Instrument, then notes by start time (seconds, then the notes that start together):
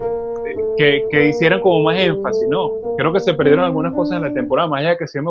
tuba
0.00 A#3
0.55 A3
1.13 A#3
1.69 A3
1.98 G3
2.26 A3
2.82 A#3
3.39 C4
3.92 D4